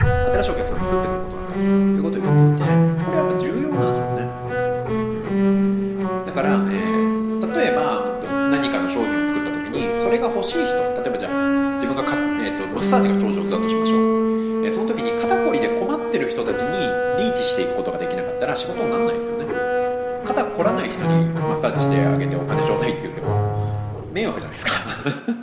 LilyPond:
\new Staff \with { instrumentName = "double bass" } { \time 4/4 \tempo 4 = 80 b4 fis4 g4 d8 e8 | fis4 b,4 b8 a8 g4 | fis8 g8 a4 b4 cis'4 | d'4 ais4 b4 cis'4 |
d'4 g4 a2 | ais2 b2~ | b4 ais4 b4 gis8 fis8 | e8 dis8 cis4 dis4 gis,4 | }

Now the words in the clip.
新しいお客さん作ってくることだったと。いうことを言っていてこれやっぱ重要なんですよね、うん、だから、えー、例えば何かの商品を作った時にそれが欲しい人例えばじゃあ自分がか、えーと、マッサージが超上手だとしましょう。えその時に肩こりで困ってる人たちにリーチしていくことができなかったら仕事にならないですよね。肩こらない人にマッサージしてあげてお金ちょうだいって言っても迷惑じゃないですか。